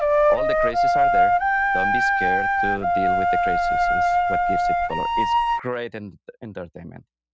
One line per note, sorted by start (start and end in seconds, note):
0.00 0.35 D5
0.36 0.71 D#5
0.72 1.39 F5
1.39 2.78 G5
2.81 4.89 F5
4.89 5.58 A#5